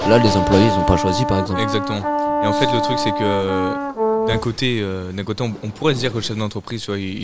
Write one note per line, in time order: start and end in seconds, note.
0.00 1.49 D4
1.51 2.00 C#4
2.02 3.45 D4
3.45 3.94 C#4
3.94 4.44 A3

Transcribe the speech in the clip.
Là, les employés, ils ont pas choisi, par exemple. Exactement. Et en fait, le truc, c'est que d'un côté, euh, d'un côté on, on pourrait se dire que le chef d'entreprise, il,